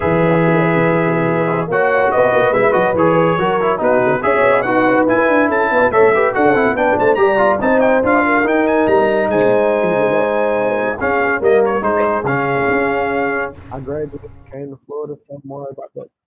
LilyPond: <<
  \new Staff \with { instrumentName = "trumpet" } { \time 4/4 \tempo 4 = 142 e''1 | fis''4 dis''4 e''8 dis''8 cis''4~ | cis''4 b'4 e''4 fis''4 | gis''4 a''4 e''4 fis''4 |
g''8 a''8 ais''4 a''8 g''8 f''4 | g''8 gis''8 ais''4 gis''2~ | gis''2 f''4 dis''8 cis''8 | c''4 f''2. | }
  \new Staff \with { instrumentName = "horn" } { \time 4/4 b'1 | cis''4 b'2. | ais'4 fis'4 cis''4 b'4~ | b'4 a'8 b'8 cis''8 b'8 a'4 |
b'8 c''8 d''4 c''4. ais'8~ | ais'2 c''2~ | c''2 gis'4 ais'4 | gis'1 | }
  \new Staff \with { instrumentName = "trombone" } { \time 4/4 gis'1 | fis'2 e'8 fis'8 gis'4 | fis'8 e'8 dis'4 gis'4 fis'4 | e'2 a'8 g'8 fis'8 e'8 |
d'4 g'8 f'8 dis'4 f'4 | dis'1~ | dis'2 cis'4 ais4 | dis'4 cis'2. | }
  \new Staff \with { instrumentName = "tuba" } { \time 4/4 e1 | ais4 b8 ais8 gis8 fis8 e4 | fis4 b4 cis'4 dis'4 | e'8 d'8 cis'8 b8 a4 d'8 c'8 |
b8 a8 g4 c'4 d'4 | dis'4 g4 gis2~ | gis2 cis'4 g4 | gis4 cis4 cis'2 | }
>>